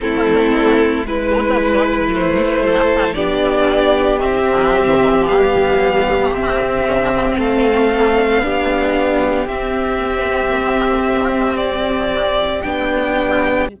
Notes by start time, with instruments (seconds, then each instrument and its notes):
0.00 cello A3, viola C4, violin E4 A4
1.05 cello G#3, viola E4, violin B4
2.08 cello A3, violin C5
2.65 violin A4
3.14 cello B3, viola D4, violin G4 D5
4.20 viola C4, cello C4, violin E5
5.25 viola G3, cello B3, violin F5
6.31 cello C4, viola C4, violin E5
7.37 cello A3, violin A4 F5
8.42 cello B3, viola D4, violin G4
9.46 cello C4, viola C4, violin E5
11.56 violin D5
12.61 cello B3, viola D4, violin G5